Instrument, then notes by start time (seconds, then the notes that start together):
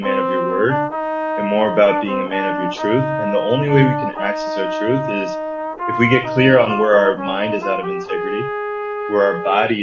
trombone
0.02 C4
0.68 D4
0.91 D#4
1.87 D4
2.06 C4
2.30 D4
2.77 D#4
3.67 D4
4.15 D#4
5.78 F4
6.23 D#4
6.68 F4
6.95 D#4
7.16 C#4
7.39 D#4
7.61 F4
7.82 G4
8.08 G#4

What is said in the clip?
man of your word and more about being a man of your truth. And the only way we can access our truth is if we get clear on where our mind is out of integrity, where our body